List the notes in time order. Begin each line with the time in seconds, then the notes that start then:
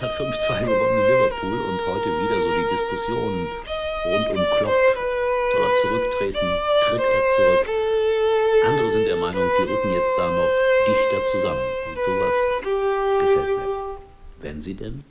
0.00 D#5
0.66 C5
1.30 A#4
3.66 D#5
4.35 D5
4.65 C5
4.95 B4
6.34 D5
6.97 C5
7.66 A4
9.33 B4
9.67 C5
11.95 B4
12.63 G4